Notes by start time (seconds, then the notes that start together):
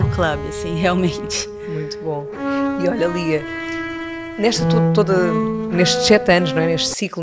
0.00 G#3
2.35 C#4
2.94 D#4
3.37 E4
4.56 E3
5.15 A3
5.76 B3
6.32 C4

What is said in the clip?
um clube, assim, realmente. Muito bom. E olha, Lia, nesta toda nestes sete anos, não é? neste ciclo,